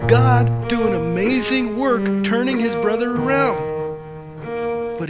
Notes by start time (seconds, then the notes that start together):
0.00 A#2
0.62 A#3
1.27 G#3
1.89 G3
2.54 A#3
3.16 D#3
4.43 A#3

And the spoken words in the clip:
God do an amazing work turning his brother around, but